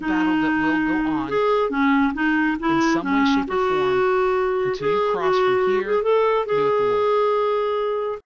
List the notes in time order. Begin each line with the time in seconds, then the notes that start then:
0.00 D#4
1.28 G#4
1.70 C#4
2.14 D#4
2.59 E4
3.01 C#4
3.47 F#4
4.78 G#4
5.18 F#4
5.84 G#4
6.02 A4
6.46 G#4